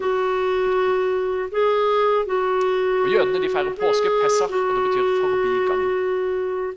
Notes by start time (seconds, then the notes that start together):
0.00 F#4
1.51 G#4
2.25 F#4
3.77 G#4
4.48 F#4